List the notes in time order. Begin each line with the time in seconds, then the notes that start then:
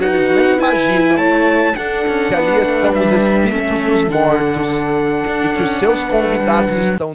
0.00 D#4 F#4 B4 F#5
0.57 E4 G#5
1.15 A3 C#5 A5
1.75 D4 A4 F#5
2.07 C#4
2.33 B3 B4
2.63 A3
2.93 G3 E5
3.49 A3 C#4 A4
4.07 D3 D4 F#5
5.26 D4
5.55 C#4
5.84 B3 B4
6.11 A3
6.39 G3
6.69 F#3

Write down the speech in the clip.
eles nem imaginam que ali estão os espíritos dos mortos e que os seus convidados estão